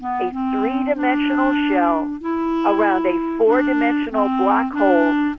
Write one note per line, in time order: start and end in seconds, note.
0.00 0.31 B3
0.31 0.94 C4
0.94 2.20 D4
2.20 3.45 E4
3.45 4.09 D4
4.10 4.72 C4
4.72 5.35 D4